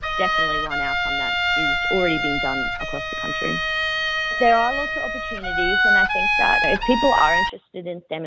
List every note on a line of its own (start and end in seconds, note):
0.02 0.70 D#5
0.70 2.79 F5
2.79 5.41 D#5
5.43 6.09 F#5
6.09 6.78 G#5
6.81 7.49 A#5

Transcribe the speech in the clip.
definitely one outcome that is already being done across the country. There are lots of opportunities, and I think that if people are interested in STEM